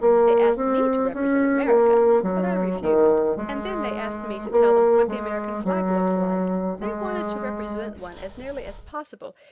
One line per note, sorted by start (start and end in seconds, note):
0.00 0.56 A#3
0.56 1.12 C4
1.13 1.65 C#4
1.65 2.22 A#3
2.22 2.79 F#3
2.81 3.36 D#3
3.36 4.49 G#3
4.51 5.07 A#3
5.07 5.63 G#3
5.63 6.77 F#3
6.79 7.93 G#3